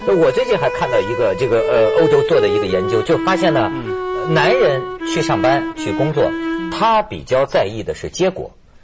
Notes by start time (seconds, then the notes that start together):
0.00 B4
1.56 A4
2.31 G#4
2.69 F#4
3.08 E4
3.84 F#4
4.99 E4
5.75 D#4
6.14 E4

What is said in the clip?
我最近还看到一个这个呃欧洲做的一个研究，就发现呢，男人去上班去工作，他比较在意的是结果。